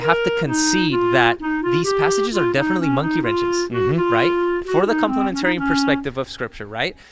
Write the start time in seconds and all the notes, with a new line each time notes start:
0.00 A#4
0.46 D#4
0.89 F4
1.40 D#4
1.62 F4
1.83 G4
2.31 F4
2.56 D#4
2.79 C#4
3.00 D#4
3.22 F4
3.71 F#4
3.95 F4
4.64 F#4
4.86 D#4
5.07 C4
5.32 C#4
5.42 D#4
5.56 C#4